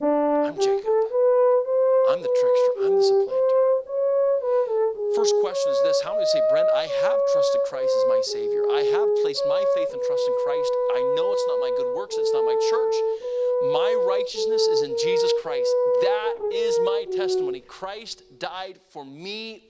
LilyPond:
\new Staff \with { instrumentName = "horn" } { \time 4/4 \tempo 4 = 109 d'4 g'8 a'8 b'4 c''4 | b'4 g'4 c''4 cis''4 | b'8 a'8 gis'4 cis''4 dis''4~ | dis''8 cis''4. c''4 gis'4~ |
gis'4 cis''4 b'2~ | b'2 a'2 | b'2 a'4 ais'4 | b'4. ais'16 gis'16 ais'4 fis'4 | }